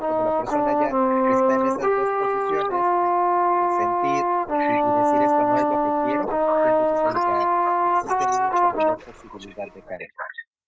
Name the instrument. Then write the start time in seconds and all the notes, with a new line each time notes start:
trombone
0.00 D#4
0.50 D4
0.89 C4
1.82 G4
2.70 F4
4.48 D4
6.31 D#4
7.14 F4
8.09 F#4
8.52 F4
8.74 D#4